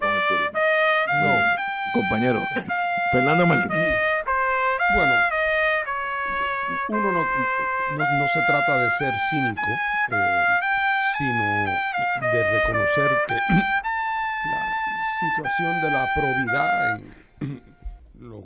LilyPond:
\new Staff \with { instrumentName = "trumpet" } { \time 4/4 \tempo 4 = 113 d''4 dis''4 f''4 g''4~ | g''4 f''2 dis''4 | c''4 f''4 dis''4 cis''4~ | cis''4 c''2 f''4~ |
f''4 g''4 gis''4 f''4 | g''4 gis''4 g''8 f''8 dis''4 | d''4 g''4 a''2~ | a''4 g''2 f''4 | }